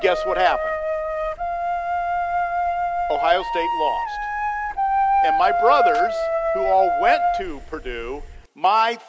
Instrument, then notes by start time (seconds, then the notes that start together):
flute
0.00 D#5
1.37 F5
3.39 A#5
4.05 G#5
4.75 G5
5.41 F5
6.07 E5
6.76 F5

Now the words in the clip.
guess what happened? Ohio State lost. And my brothers, who all went to Purdue, my